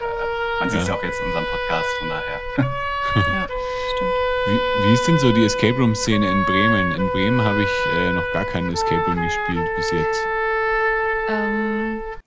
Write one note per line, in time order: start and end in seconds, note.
0.00 0.85 A#4
0.85 2.58 B4
2.61 3.48 C#5
3.49 6.09 B4
6.10 6.97 C#5
6.97 8.71 B4
8.74 9.15 A4
9.15 9.55 G#4
9.55 12.15 A4